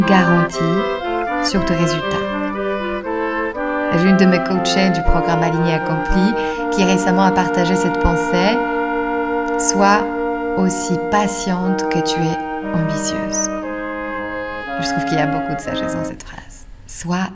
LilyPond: <<
  \new Staff \with { instrumentName = "flute" } { \time 4/4 \tempo 4 = 119 c''8 d''8 e''4 f''4 e''4 | d''2 c''4 d''4 | e''4 f''2 g''4~ | g''4 f''2.~ |
f''1~ | f''2. g''4~ | g''4 dis''2 c''4~ | c''4 f''2 dis''4 | }
  \new Staff \with { instrumentName = "oboe" } { \time 4/4 g'4 c''4. d''8 c''4~ | c''4 b'4 a'4 g'4~ | g'4 a'4 ais'2~ | ais'1~ |
ais'1~ | ais'1~ | ais'2. gis'4~ | gis'1 | }
  \new Staff \with { instrumentName = "clarinet" } { \time 4/4 e'8 f'8 g'4 f'8 d'8 e'8 f'8 | g'8 d'8 g'8 f'8 e'4 d'4 | c'2 f'4. dis'16 d'16 | dis'4 d'2.~ |
d'1~ | d'2. dis'4~ | dis'1~ | dis'4 cis'2 dis'4 | }
  \new Staff \with { instrumentName = "bassoon" } { \time 4/4 c4 c'8 b8 a8 b8 c'4 | g2 a4 b4 | c'4 f4 d4 dis8 f8 | g8 dis8 ais2.~ |
ais1~ | ais2. dis4~ | dis4 g2 gis4 | gis,4 cis4 cis'4 c'4 | }
>>